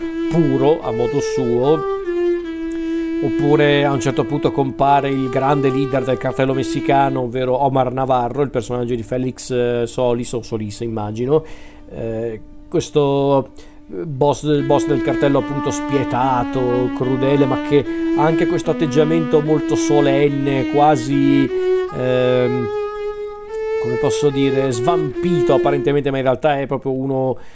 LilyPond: \new Staff \with { instrumentName = "viola" } { \time 4/4 \tempo 4 = 74 e'4 a'4 g'8 f'8 e'4~ | e'2 g'2 | e'4 d'2.~ | d'1~ |
d'2 e'4 d'4 | cis'4 d'4 e'4 b4 | e'4 dis'4 e'8 fis'8 gis'4~ | gis'4 a'4 gis'8 fis'8 f'4 | }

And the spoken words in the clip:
puro a modo suo. Oppure a un certo punto compare il grande leader del cartello messicano, ovvero Omar Navarro, il personaggio di Felix eh, Solis o Solis immagino. Eh, questo boss, boss, del cartello appunto spietato, crudele, ma che ha anche questo atteggiamento molto solenne, quasi... Ehm, come posso dire, svampito apparentemente, ma in realtà è proprio uno